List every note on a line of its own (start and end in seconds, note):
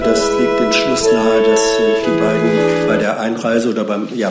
0.00 1.00 G#3
0.00 2.54 E4
0.00 1.01 B4
0.00 1.02 E5
1.00 2.01 A3
1.00 2.02 A4
1.00 2.02 C#5
2.02 3.03 E3
2.02 3.03 G#4
2.02 3.03 B4
2.54 3.03 D4